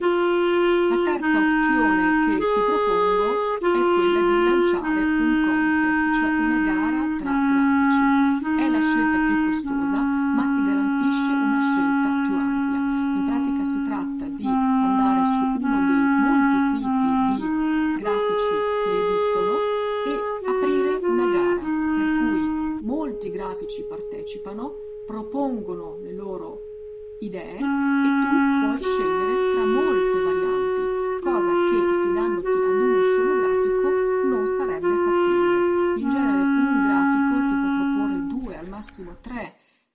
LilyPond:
\new Staff \with { instrumentName = "clarinet" } { \time 4/4 \tempo 4 = 50 f'4 dis'4 gis'4 f'4 | dis'2 cis'4 dis'4 | cis'1 | c'4 cis'4 c'8 dis'8 gis'4~ |
gis'4 fis'8 f'8 dis'4 gis'4~ | gis'2. cis'4 | fis'2 f'4 fis'4~ | fis'4 f'4 cis'2 | }